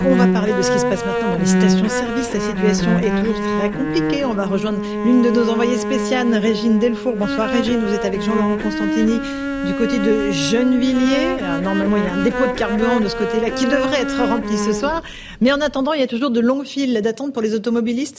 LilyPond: \new Staff \with { instrumentName = "cello" } { \time 4/4 \tempo 4 = 129 fis4 b4 ais4 fis4 | b8 ais8 gis8 fis8 f8 g8 gis4 | dis4 gis2.~ | gis2.~ gis8 cis'8 |
c'8 ais4 gis4 dis'4 cis'8~ | cis'2.~ cis'8 c'8~ | c'8 cis'8 dis'8 gis8 cis'8 b8 ais8 b8 | ais4 c'4 cis'4 gis4 | }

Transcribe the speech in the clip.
On va parler de ce qui se passe maintenant dans les stations-service. La situation est toujours très compliquée. On va rejoindre l'une de nos envoyées spéciales, Régine Delfour. Bonsoir Régine, vous êtes avec Jean-Laurent Constantini du côté de Gennevilliers. Ah, Normalement, il y a un dépôt de carburant de ce côté-là qui devrait être rempli ce soir. Mais en attendant, il y a toujours de longues files d'attente pour les automobilistes.